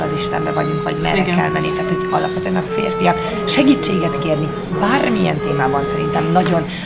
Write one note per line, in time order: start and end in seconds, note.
0.00 1.33 G#4
1.34 2.66 F#4
2.66 3.31 A4
3.31 4.65 G#4
4.69 5.35 F#4
5.35 6.68 G#4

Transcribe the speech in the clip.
az Istenbe vagyunk, vagy merre Igen. kell menni. Tehát, hogy alapvetően a férfiak segítséget kérni bármilyen témában szerintem nagyon